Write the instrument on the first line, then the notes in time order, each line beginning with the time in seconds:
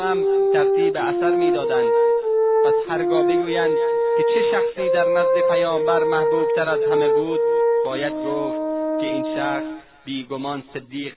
horn
0.00 G4
0.97 F4
1.60 A#4
2.22 A4
2.85 F4
3.47 A#4
4.76 C5
5.69 A#4
6.67 A4
7.26 A#4
7.91 D#4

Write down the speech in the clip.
هم ترتیب اثر می‌دادند. پس هرگاه بگویند که چه شخصی در نزد پیامبر محبوبتر از همه بود باید گفت که این شخص بیگمان صدیق